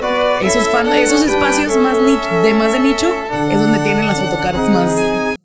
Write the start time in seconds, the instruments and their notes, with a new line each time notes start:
0.00 tuba B3, trombone F#4, violin B4 D5
0.42 tuba C#4, trombone E4, violin A4 E5
0.83 trombone D4, tuba D4, violin F#5
1.07 trombone C#4
1.25 tuba G3, trombone D4, violin B4 G5
1.64 tuba A3, trombone C#4, violin A4 E5
3.28 tuba D3, trombone D4, violin F#5
4.15 tuba C#4
4.54 tuba C4, trombone D#4, violin G#4
4.97 violin G#5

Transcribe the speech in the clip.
Esos, fan, esos espacios más nich- de más de nicho es donde tienen las photocards más.